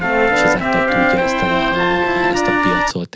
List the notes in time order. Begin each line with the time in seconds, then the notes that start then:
0.00 A3 C4 A4 F5
0.29 B3 D4
0.57 C4 G4 E5
0.87 D4 F5
1.17 E4 C5 G5
1.45 C4 E4
1.73 F4 A5
2.05 E4
2.33 D4 D5 A#5
2.67 D4